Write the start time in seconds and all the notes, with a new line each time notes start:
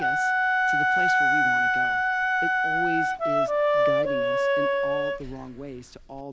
0.00 F#5
3.18 E5
3.47 D5
4.04 C#5